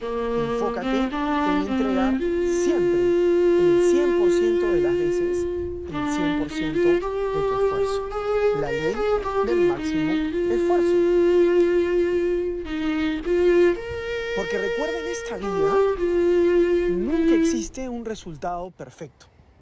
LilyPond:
\new Staff \with { instrumentName = "viola" } { \time 4/4 \tempo 4 = 109 ais4. c'8 d'4 c'4 | f'1~ | f'2~ f'8. d'4 dis'16~ | dis'16 f'8 g'2 gis'4 ais'16~ |
ais'16 gis'8 g'8 f'8 dis'4 f'4~ f'16~ | f'2. dis'4 | f'4 ais'2. | g'4 f'2 e'4 | }